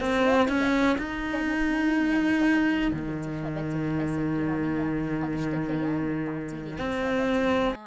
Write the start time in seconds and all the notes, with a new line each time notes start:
0.00 C4
0.48 C#4
0.98 D#4
2.93 D#3
6.78 C4